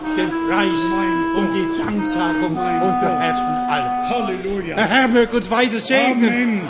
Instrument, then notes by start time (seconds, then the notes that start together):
clarinet
0.00 D#4
0.29 E4
1.95 D#4
2.52 B3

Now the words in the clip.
den Preis Mein und die Danksagung Mein unserer Gott. Herzen alle. Halleluja. Der Herr möge uns weiter segnen Amen.